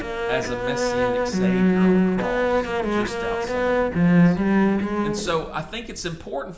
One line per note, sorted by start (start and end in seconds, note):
0.00 0.43 A#3
0.45 1.32 B3
1.32 2.19 F#3
2.21 2.64 B3
2.64 2.84 A#3
2.84 3.06 G#3
3.06 3.48 A#3
3.48 3.91 B3
3.94 4.36 F3
4.36 4.79 G3
4.80 5.24 G#3